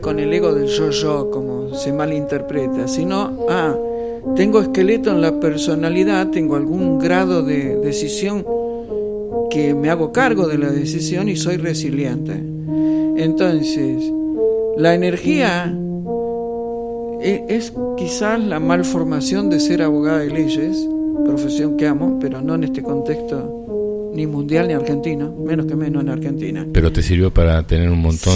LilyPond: \new Staff \with { instrumentName = "tuba" } { \time 4/4 \tempo 4 = 71 gis2 cis'4 c'4 | ais4 c'4 d'4 dis'4 | c'4 gis4 ais8 gis8 ais4 | dis2. dis'4~ |
dis'4 a4 f4 ais4~ | ais4 b4 c'4 d'4 | dis'4 d'4 c'4 ais4 | gis4 ais4 dis2 | }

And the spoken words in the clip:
con el ego del yo-yo, como se malinterpreta, sino, ah, tengo esqueleto en la personalidad, tengo algún grado de decisión que me hago cargo de la decisión y soy resiliente. Entonces, la energía e- es quizás la malformación de ser abogada de leyes, profesión que amo, pero no en este contexto ni mundial ni argentino, menos que menos en Argentina. Pero te sirvió para tener un montón